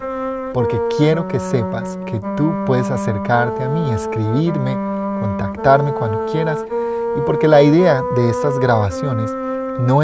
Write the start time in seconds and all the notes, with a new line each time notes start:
0.00 C4
0.58 A#3
1.10 F#3
2.21 G3
3.31 A3
4.44 G3
5.56 A3
6.68 A#3
7.76 B3
8.88 C4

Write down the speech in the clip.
Porque quiero que sepas que tú puedes acercarte a mí, escribirme, contactarme cuando quieras. Y porque la idea de estas grabaciones no